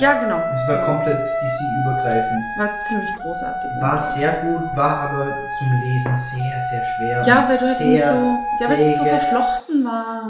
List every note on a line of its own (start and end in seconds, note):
0.00 1.57 E5
1.57 2.36 F#5
2.36 3.16 G#5
3.18 4.78 F#5
4.80 6.37 G#5
6.37 7.97 F#5
8.01 8.79 G#5
8.79 9.59 F#5